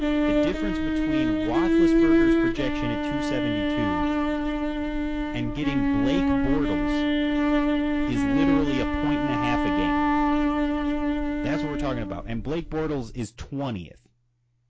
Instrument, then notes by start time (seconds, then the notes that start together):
viola
0.00 D4
0.53 D#4
1.53 E4
2.56 D4
5.61 C#4
6.62 D4
8.14 C#4
8.64 D4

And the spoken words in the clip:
The difference between Roethlisberger's projection at 272 and getting Blake Bortles is literally a point and a half a game. That's what we're talking about. And Blake Bortles is 20th